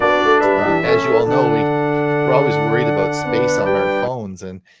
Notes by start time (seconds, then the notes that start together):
0.00 B3 D4 F#4 D5
0.24 A3
0.39 G3 B4 E5
0.63 E3 G4
0.83 A3 C#4 A4
1.25 D3 D4 F#5
2.82 D4
3.24 B3 B4
3.64 G3 G5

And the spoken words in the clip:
uh, as you all know, we we're always worried about space on our phones, and